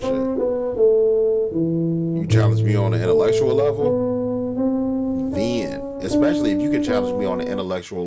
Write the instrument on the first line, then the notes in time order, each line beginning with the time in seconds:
tuba
0.02 C4
0.38 B3
0.76 A3
1.51 E3
2.29 A2
3.03 A3
3.80 B3
4.56 C4
5.32 C#4
6.10 D4
6.86 B3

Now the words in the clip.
shit. You challenge me on an intellectual level, then, especially if you can challenge me on an intellectual